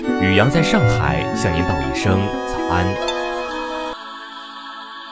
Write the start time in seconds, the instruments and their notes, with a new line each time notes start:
0.00 bassoon D4, saxophone F#4, violin A4 F#5
0.51 violin B4 F5
1.00 bassoon C#4, violin C#5 A5
1.98 bassoon B3, violin D#5 G#5
2.94 saxophone F4
3.46 saxophone D#4